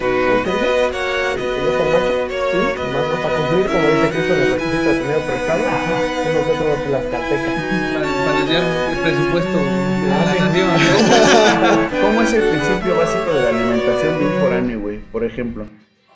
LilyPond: <<
  \new Staff \with { instrumentName = "violin" } { \time 4/4 \tempo 4 = 131 b'4 dis''4 fis''4 dis''4~ | dis''4 cis''4 dis''2 | e''4 fis''4 gis''4 fis''4~ | fis''2.~ fis''8 gis''8~ |
gis''4. a''4 gis''4.~ | gis''8 a''2.~ a''8~ | a''2 g''4 fis''4 | e''4 fis''8 e''8 d''4 cis''4 | }
  \new Staff \with { instrumentName = "violin" } { \time 4/4 fis'4 b'4 cis''4 b'4~ | b'4 cis''4 b'2 | ais'4 b'2.~ | b'1~ |
b'4. cis''4 dis''4 cis''8~ | cis''2 d''4 e''4 | d''4. cis''8 b'4 a'8 b'8 | cis''2~ cis''8 b'4 ais'8 | }
  \new Staff \with { instrumentName = "viola" } { \time 4/4 dis'4 fis'2.~ | fis'1 | e'4 fis'4 e'4 dis'4~ | dis'2.~ dis'8 e'8~ |
e'8 fis'2. f'8~ | f'8 fis'2~ fis'8 e'4 | fis'4 e'4 d'8 e'8 fis'8 gis'8 | a'8 g'8 fis'2. | }
  \new Staff \with { instrumentName = "cello" } { \time 4/4 b,4 b4 ais4 b4~ | b4 ais4 b2 | cis'4 dis'4 e'4 b4~ | b2.~ b8 e'8~ |
e'8 dis'4 cis'4 b4 cis'8~ | cis'8 fis2~ fis8 cis'4 | d'4 a4 b8 cis'8 d'4 | a4 ais4 b4 fis4 | }
>>